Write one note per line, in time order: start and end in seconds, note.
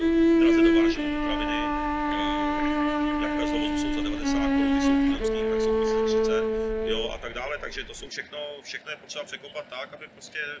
0.00 0.94 E4
0.96 4.21 D4
4.21 5.15 C#4
5.19 7.07 A3